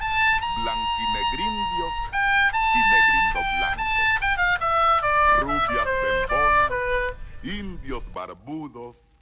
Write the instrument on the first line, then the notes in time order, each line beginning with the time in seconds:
oboe
0.00 A5
0.41 A#5
2.12 G5
2.52 A5
3.34 G5
3.77 A5
4.21 G5
4.37 F5
4.60 E5
5.02 D5
5.47 E5
5.67 D5
5.85 C5
6.28 D5
6.70 B4